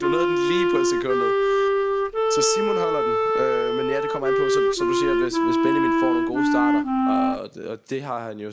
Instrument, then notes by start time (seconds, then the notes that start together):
clarinet
0.00 F4
1.05 G4
2.12 A4
4.22 G4
4.76 F4
5.30 E4
6.32 D4
6.83 C4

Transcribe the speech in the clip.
Du nåede den lige på sekundet. Så Simon holder den, øh, men ja, det kommer an på, så, så du siger, at hvis, hvis Benjamin får nogle gode starter, og, det, og det har han jo